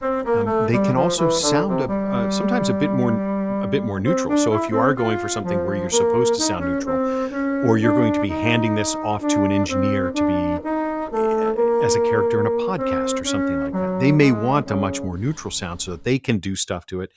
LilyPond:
\new Staff \with { instrumentName = "bassoon" } { \time 4/4 \tempo 4 = 127 c'8 ais8 a8 g8 f8 e8 d8 c8 | g1~ | g8 c'8 d'8 e'8 c'8 f'4 f8~ | f8 ais4 dis'8 cis'8 c'4 cis'8~ |
cis'8 d'4 dis'2 d'8~ | d'8 c'4 d'4 dis'4 a8~ | a8 ais2~ ais8 c'4 | cis'4 fis4 gis4 cis4 | }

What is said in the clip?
um, they can also sound a, uh, sometimes a bit more a bit more neutral. So if you are going for something where you're supposed to sound neutral, or you're going to be handing this off to an engineer to be eh, as a character in a podcast or something like that, they may want a much more neutral sound so that they can do stuff to it,